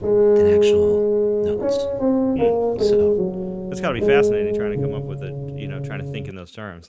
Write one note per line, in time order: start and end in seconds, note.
0.01 1.59 G#3
1.60 1.99 C#4
1.99 2.38 C4
2.38 2.77 A#3
2.78 3.17 G#3
3.17 3.96 F#3
4.00 4.75 G#3
4.75 6.31 C#3